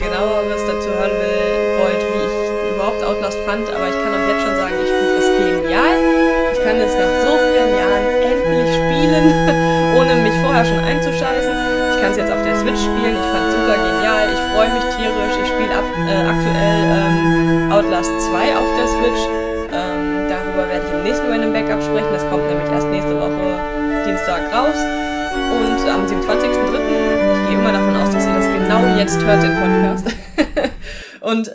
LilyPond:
<<
  \new Staff \with { instrumentName = "violin" } { \time 4/4 \tempo 4 = 64 dis''1 | e''4 fis''4 gis''4 fis''4~ | fis''4 gis''2. | fis''4 e''8 fis''2~ fis''8~ |
fis''4 gis''2 a''4~ | a''4 fis''2.~ | fis''4. e''8 fis''2 | d''2 e''8 fis''8 g''4 | }
  \new Staff \with { instrumentName = "violin" } { \time 4/4 c''1 | cis''4 b'2.~ | b'1~ | b'2 cis''4 b'4~ |
b'2. cis''4~ | cis''4 a'2.~ | a'2. fis'4~ | fis'4 b'4 a'4 g'8 a'8 | }
  \new Staff \with { instrumentName = "viola" } { \time 4/4 gis'1~ | gis'4 fis'4 e'4 dis'4~ | dis'4 e'2. | dis'4 e'2. |
dis'4 e'2.~ | e'4 d'2.~ | d'2. cis'4 | d'2 cis'8 dis'8 e'4 | }
  \new Staff \with { instrumentName = "cello" } { \time 4/4 gis1 | cis'4 dis'4 e'4 b4~ | b4 e2. | b4 gis4 a4 b4~ |
b4 e2 a4~ | a4 d'2 d4~ | d4 d'2 ais4 | b8 a8 g4. fis8 e8 fis8 | }
>>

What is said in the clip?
genaueres dazu hören will, wollt, wie ich überhaupt Outlast fand. Aber ich kann auch jetzt schon sagen, ich finde es genial. Ich kann es nach so vielen Jahren endlich spielen, ohne mich vorher schon einzuscheißen. Ich kann es jetzt auf der Switch spielen. Ich fand super genial. Ich freue mich tierisch. Ich spiele äh, aktuell ähm, Outlast 2 auf der Switch. Ähm, darüber werde ich im nächsten Random Backup sprechen. Das kommt nämlich erst nächste Woche Dienstag raus. Und am 27.03., ich gehe immer davon aus, dass ihr das genau jetzt hört, den Podcast. und